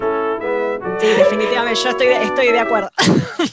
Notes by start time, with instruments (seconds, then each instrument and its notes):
0.00 tuba A3, trombone C#4, horn E4, trumpet A4
0.39 tuba G#3, trombone B3, trumpet E5
0.80 tuba F#3, trombone F#4, horn A4, trumpet D5
1.20 tuba G#3, trombone E4, horn B4
1.62 tuba A#3, horn F#4, trumpet C#5
2.02 tuba B3, trombone D4, trumpet D5
2.44 tuba C#4, horn E4, trombone A4, trumpet E5
2.63 trombone G4